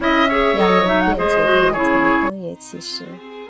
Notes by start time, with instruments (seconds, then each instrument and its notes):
0.00 bassoon C#4, clarinet E4, oboe D#5, flute E5
0.29 clarinet G#4, oboe C#5
0.55 bassoon F#3, clarinet A4, flute D#5
0.85 clarinet D#4, flute E5
1.00 flute F#5
1.15 bassoon G#3, clarinet G#4, oboe C5, flute D#5
1.43 clarinet F#4
1.72 bassoon C#3, clarinet E4, oboe G#4, flute C#5